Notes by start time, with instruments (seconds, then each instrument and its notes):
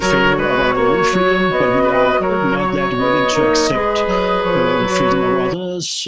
0.00 bassoon F#3, clarinet F#4, oboe A#4, flute C#5
0.37 bassoon G#3, oboe B4
0.75 bassoon A#3, oboe C#5
1.12 bassoon F#3
1.50 bassoon B3, flute D#5
1.83 oboe B4
2.19 bassoon F#3, oboe A#4, flute C#5
2.58 oboe C#5
2.97 bassoon B3, flute D#5
3.32 bassoon A#3, clarinet D#4
3.70 bassoon G#3, clarinet G#4, oboe B4
4.06 bassoon F#3
4.43 bassoon F3, flute C#5
4.79 bassoon F#3, clarinet F#4